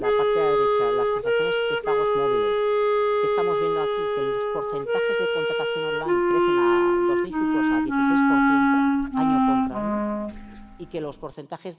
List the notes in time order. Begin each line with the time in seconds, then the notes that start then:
0.00 G#4
1.22 A#4
1.83 G#4
4.85 A#4
6.06 F4
7.29 D#4
7.87 C#4
9.10 C4
9.69 G#3